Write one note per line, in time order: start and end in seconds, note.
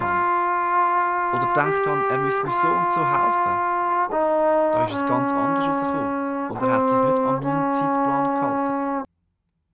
0.00 1.63 F4
1.63 2.45 G4
2.45 4.09 F4
4.11 4.89 D#4
4.89 6.54 C#4
6.59 7.41 C4
7.41 9.05 C#4